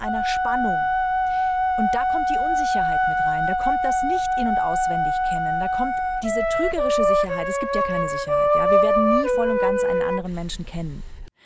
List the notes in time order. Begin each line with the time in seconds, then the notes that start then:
0.00 F#5
6.23 E5
6.76 D5
7.27 C#5
8.26 D5
9.23 B4